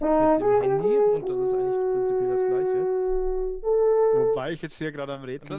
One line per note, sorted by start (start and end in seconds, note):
0.01 0.40 D#4
0.40 0.61 G#4
0.61 0.80 G4
0.80 1.20 G#4
1.22 3.62 F#4
3.62 4.40 A4